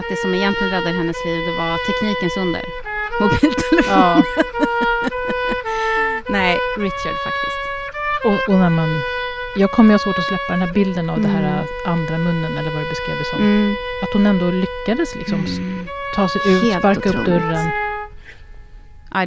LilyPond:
\new Staff \with { instrumentName = "oboe" } { \time 4/4 \tempo 4 = 106 ais'2 b'2~ | b'4 gis'8 ais'8 b'2 | ais'4 b'4 a'4 b'4 | cis''2 d''8 c''8 b'4~ |
b'4 cis''2 b'4~ | b'1~ | b'1 | cis''2 b'8 a'8 gis'4 | }